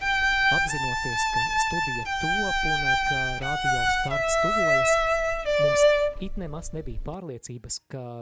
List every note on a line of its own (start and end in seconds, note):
0.00 0.68 G5
0.68 2.05 A5
2.05 3.41 G5
3.41 4.09 F#5
4.10 5.45 E5
5.45 6.13 D5